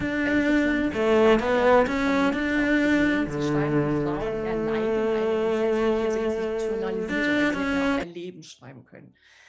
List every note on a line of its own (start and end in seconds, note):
0.00 0.91 D4
0.93 1.39 A3
1.39 1.86 B3
1.86 2.33 C#4
2.33 3.26 D4
3.27 4.19 D3
4.19 7.08 A3
7.08 7.53 D4
7.53 8.00 C#4